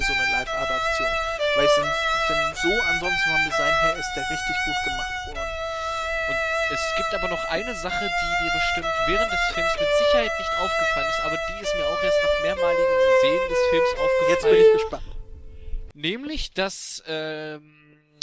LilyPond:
\new Staff \with { instrumentName = "violin" } { \time 4/4 \tempo 4 = 129 g''4 e''2 d''4 | e''4. fis''4 g''4 e''8~ | e''8 fis''2. e''8~ | e''1~ |
e''4 f''2 e''4 | f''8 e''8 d''4 e''2~ | e''4 d''2 c''4~ | c''4 b'4 c''4 a'4 | }